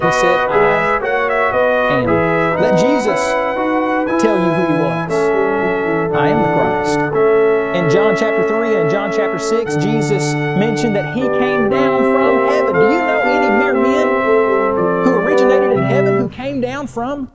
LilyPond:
<<
  \new Staff \with { instrumentName = "trumpet" } { \time 4/4 \tempo 4 = 118 dis''4 e''4 fis''8 e''8 dis''4 | e''4 fis''2. | gis''2 e''2 | fis''2 e''2~ |
e''2. fis''4~ | fis''2 d''4 e''4~ | e''4 f''2 e''4~ | e''4 d''2 e''4 | }
  \new Staff \with { instrumentName = "horn" } { \time 4/4 b'2 cis''4 b'4~ | b'1~ | b'2 a'2~ | a'1~ |
a'1~ | a'2 g'2~ | g'4 a'4 g'2 | a'2 g'2 | }
  \new Staff \with { instrumentName = "trombone" } { \time 4/4 fis'4 gis'4 fis'2 | gis'4 dis'4 e'4 fis'4 | e'2 cis'2 | d'2 cis'2~ |
cis'2. d'4~ | d'2. c'4~ | c'2 d'4 c'4~ | c'2 b4 g4 | }
  \new Staff \with { instrumentName = "tuba" } { \time 4/4 b4 gis4 ais4 b4 | e4 b4 cis'4 dis'4 | e'4 e4 a8 g8 fis8 e8 | d8 e8 fis8 d8 a2~ |
a2. d4~ | d2 b4 c'4 | ais4 a4 b4 c'8 b8 | a8 g8 f4 g4 c4 | }
>>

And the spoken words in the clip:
He said, I am. Let Jesus tell you who He was. I am the Christ. In John chapter 3 and in John chapter 6, Jesus mentioned that He came down from heaven. Do you know any mere men who originated in heaven who came down from